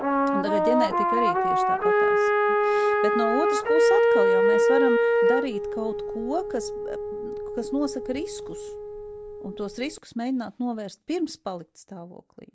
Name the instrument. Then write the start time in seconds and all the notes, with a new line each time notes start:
trombone
0.00 C#4
0.45 D#4
0.91 F4
1.34 F#4
1.81 G#4
3.65 A#4
5.43 G#4